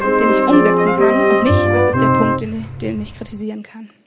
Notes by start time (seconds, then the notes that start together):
0.00 G#3 C4 D#4 C5
0.26 G3
0.49 F3 G#4 D5
0.77 D#5
0.86 F5
0.96 G3 G4 D#5
1.45 G2 F4 D5
1.72 B3
1.93 C3 C4 D#4 C5